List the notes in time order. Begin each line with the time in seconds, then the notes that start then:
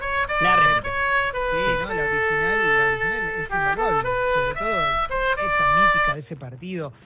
0.00 C#5
0.28 D5
0.83 C#5
1.33 B4
1.88 A4
3.49 G4
3.76 A4
4.03 B4
4.55 E5
5.09 C5
5.36 D5